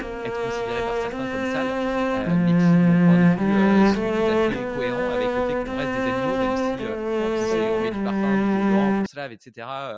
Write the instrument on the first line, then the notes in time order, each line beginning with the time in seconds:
cello
0.00 A#3
1.11 C4
2.25 F3
3.38 G3
3.94 A3
4.54 B3
5.66 C4
6.78 A3
7.91 G3